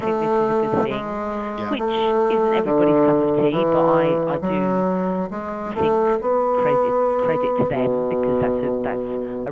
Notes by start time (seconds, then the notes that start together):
0.00 A3
0.89 G#3
1.78 A3
2.64 D3
3.51 E3
4.41 F#3
5.30 G#3
5.74 A3
6.21 B3
7.71 B2